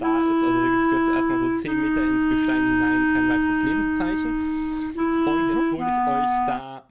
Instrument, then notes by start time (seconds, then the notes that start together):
clarinet
0.00 E4
1.64 D#4
4.95 E4
5.76 B3